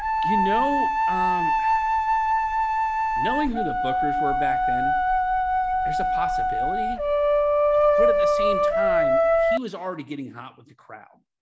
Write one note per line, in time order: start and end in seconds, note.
0.00 3.48 A5
3.53 6.97 F#5
6.97 8.71 D5
8.71 9.57 E5